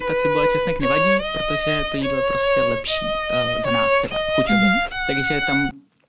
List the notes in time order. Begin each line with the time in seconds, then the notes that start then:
0.00 B4
0.81 C#5
1.19 D#5
2.02 C#5
2.87 D#5
3.64 C#5
4.10 D#5
4.46 F5
4.90 F#5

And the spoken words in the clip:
ta cibule česnek nevadí, protože to jídlo je prostě lepší uh, za nás teda chuťově. Mm-hmm. Takže tam